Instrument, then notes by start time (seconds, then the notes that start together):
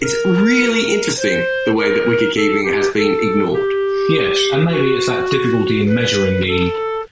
clarinet
0.01 A#4
1.17 C5
1.76 A#4
2.35 A4
2.63 G4
2.95 A4
3.51 G4
4.69 F#4
5.86 B4
6.47 A4